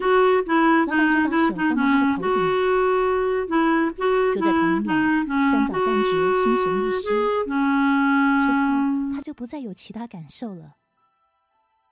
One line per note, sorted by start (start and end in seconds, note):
0.00 0.44 F#4
0.46 0.88 E4
0.88 1.29 D#4
1.29 1.51 E4
1.55 1.74 D#4
1.74 2.18 C#4
2.19 3.47 F#4
3.47 3.91 E4
3.98 4.37 F#4
4.37 4.81 E4
4.84 5.25 D#4
5.25 5.69 C#4
5.70 7.02 F#4
7.03 7.46 G#4
7.46 9.21 C#4